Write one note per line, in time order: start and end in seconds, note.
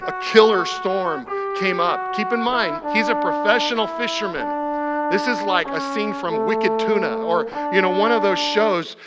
0.00 1.25 F#4
1.27 1.86 G4
1.86 2.49 F#4
2.51 2.82 E4
2.82 3.73 D4
3.73 4.36 E4
4.38 5.63 D4
5.65 6.26 C#4
6.26 7.51 A3
7.53 8.75 D4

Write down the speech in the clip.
a killer storm came up. Keep in mind, he's a professional fisherman. This is like a scene from Wicked Tuna or, you know, one of those shows